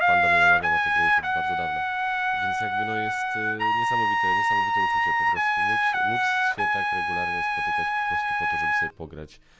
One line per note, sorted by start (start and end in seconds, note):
0.00 0.59 F5
0.62 1.22 G#5
1.22 3.59 F#5
3.59 5.35 A#5
5.35 5.93 G#5
5.93 6.53 F#5
6.57 8.90 G#5